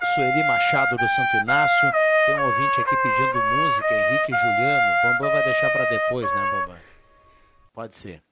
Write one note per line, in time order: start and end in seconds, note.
0.00 0.95 F5
0.97 1.44 G5
1.47 1.92 F5
1.92 2.37 D#5
2.37 2.85 C#5
2.86 3.32 C5
3.32 3.80 C#5
3.81 4.28 D#5
4.31 5.22 F5
5.22 6.17 D#5
6.22 6.69 C#5